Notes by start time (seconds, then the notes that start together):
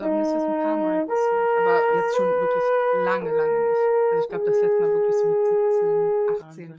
0.01 D#4
1.08 A#4
2.13 B4
3.21 A#4
4.30 G#4